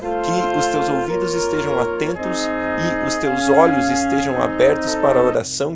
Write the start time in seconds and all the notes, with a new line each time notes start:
0.00 A3 F4 C5 F5
1.07 A#3 A#4 C#5
2.13 C4 G#4 D#5
2.20 D#4
3.22 C#4 F5
4.28 C4 D#4 D#5
4.85 A4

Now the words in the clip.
que os teus ouvidos estejam atentos e os teus olhos estejam abertos para a oração